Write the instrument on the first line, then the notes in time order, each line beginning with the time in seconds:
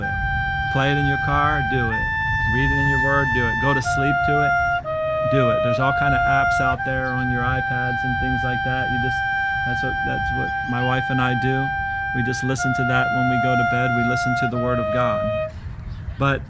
clarinet
0.00 G5
1.89 A5
3.83 F5
4.83 D#5
5.78 F5
6.76 G5
12.57 F5
14.52 D#5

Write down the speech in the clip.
it. Play it in your car, do it. Read it in your Word, do it. Go to sleep to it, do it. There's all kind of apps out there on your iPads and things like that. You just that's what that's what my wife and I do. We just listen to that when we go to bed. We listen to the Word of God. But